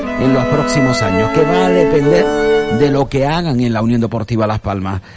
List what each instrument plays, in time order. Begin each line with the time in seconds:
0.00 bassoon G#3, viola B3 B4, violin E5
0.99 bassoon A3, viola C#4 A4
1.98 bassoon D3, viola A3, violin F#5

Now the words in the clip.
en los próximos años, que va a depender de lo que hagan en la Unión Deportiva Las Palmas.